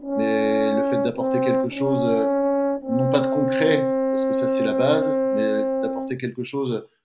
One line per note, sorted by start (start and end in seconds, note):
0.00 1.12 C#4
1.13 1.69 C4
1.69 2.81 C#4
2.81 6.17 C4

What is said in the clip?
Mais le fait d'apporter quelque chose, euh, non pas de concret, parce que ça c'est la base, mais d'apporter quelque chose